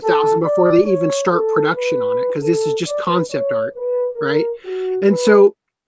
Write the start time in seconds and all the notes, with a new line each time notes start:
0.02 A4
0.43 D5
0.84 C#5
1.31 A4
1.74 B4
2.40 A4
2.86 D5
3.07 B4
3.29 C#5
3.75 B4
4.15 A#4
4.64 F#4
5.06 B4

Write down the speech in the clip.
thousand before they even start production on it because this is just concept art, right? And so